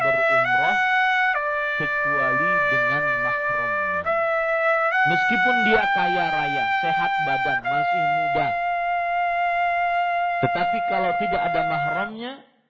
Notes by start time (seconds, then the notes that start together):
0.00 E5
0.44 F#5
1.34 D5
4.05 E5
4.91 F#5
5.81 G5
7.64 F5